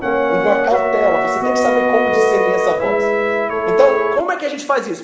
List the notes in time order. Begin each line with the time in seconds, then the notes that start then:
0.00 A#3 C#4 C#5 F#5
0.70 F#4 E5
1.40 B3 B4 D#5
2.11 A3
2.78 G#3 E4 E5
3.49 A3 A4 C#5
3.84 G#4